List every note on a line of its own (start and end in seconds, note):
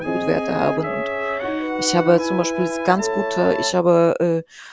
0.00 0.82 C4
0.00 1.40 G#4
0.00 0.83 D#5
0.00 0.78 G#5
0.82 1.41 C#4
0.82 1.59 C#5
0.82 1.39 E5
1.39 2.18 D#4
1.39 2.17 F#4
1.39 2.17 F#5
1.59 2.96 B4
2.17 3.73 E4
2.17 2.96 E4
2.17 2.96 G#5
2.97 3.73 A3
2.97 3.73 C#5
2.97 3.73 A5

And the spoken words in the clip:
Blutwerte haben und ich habe zum Beispiel ganz gute, ich habe äh,